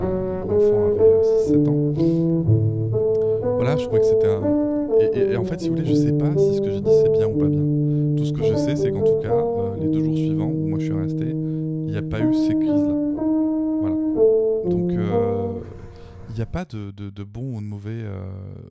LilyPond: \new Staff \with { instrumentName = "tuba" } { \time 4/4 \tempo 4 = 123 fis4 gis4 a4 d4 | e4 a,4 a4 b4 | a4 d'4 a8 g8 fis8 e8 | d4 g4 a4 d4~ |
d4~ d16 a16 d'8 g8 a8 ais4 | dis1~ | dis4 dis'4 d'4 dis'4~ | dis'4 a4 f4 ais4 | }